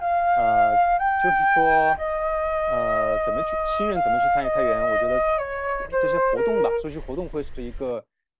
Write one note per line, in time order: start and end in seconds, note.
0.00 0.98 F5
0.98 1.96 G5
1.97 3.94 D#5
3.94 4.42 F5
4.42 5.38 D#5
5.38 5.87 C#5
5.92 6.36 C5
6.36 6.85 A#4